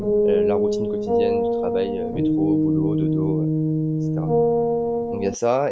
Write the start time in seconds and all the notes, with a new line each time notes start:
0.00 G#3
1.06 A#3
2.14 D#3
4.27 A#3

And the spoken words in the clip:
euh, la routine quotidienne du travail, euh, métro, boulot, dodo, etc. Donc il y a ça.